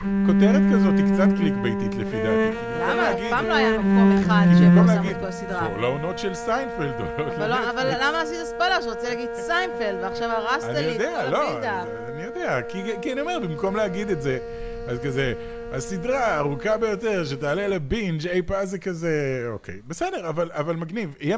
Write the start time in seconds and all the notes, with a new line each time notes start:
0.02 G3
2.11 A3
2.52 A#3
3.38 A3
3.80 G3
4.23 F3
5.10 A#3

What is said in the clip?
כותרת כזאת היא קצת קליקבייטית לפי דעתי, כי במקום למה? אף להגיד... פעם לא היה מקום אחד כי שבו במקום שמו את כל הסדרה. כל העונות של סיינפלד עולות לא- אבל לנטפליקס. למה עשית ספוילר שרוצה להגיד סיינפלד, ועכשיו הרסת אני לי את יודע, כל לא, ה buildup? אני יודע, כי, כי אני אומר, במקום להגיד את זה, אז כזה, הסדרה הארוכה ביותר שתעלה לבינג' אי פעם זה כזה, אוקיי, בסדר, אבל, אבל מגניב, יהיה